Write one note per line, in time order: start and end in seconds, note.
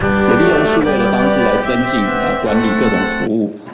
0.00 0.38 G3
0.00 0.40 B3
0.00 0.83 D4
0.00 0.82 G4
0.38 0.79 F#3
0.38 0.82 A3
0.83 1.65 G3
0.83 1.65 B3
0.83 2.47 G4
0.83 1.64 D5
1.64 3.27 C4
1.64 2.05 C4
1.64 2.46 E5
2.05 2.46 B3
2.46 3.27 A3
2.46 3.27 A4
2.46 3.27 F#5